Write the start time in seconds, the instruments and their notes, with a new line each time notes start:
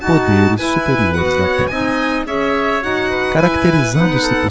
0.00 bassoon D#4, oboe F#4, clarinet F#4, violin A5
0.56 clarinet E4, bassoon E4, oboe B4, violin G#5
1.13 bassoon B3, clarinet F#4, violin F#5
1.43 oboe C#5
1.67 bassoon C4, clarinet D#4, oboe D#5, violin G#5
2.25 bassoon C#4, clarinet G#4, oboe C#5, violin E5
2.81 bassoon D#4, clarinet F#4, violin F#5
3.09 oboe B4
3.37 clarinet E4, bassoon E4, violin G#5
3.94 bassoon B3, clarinet D#4, violin F#5
4.22 oboe A4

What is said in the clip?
poderes superiores da terra. Caracterizando-se por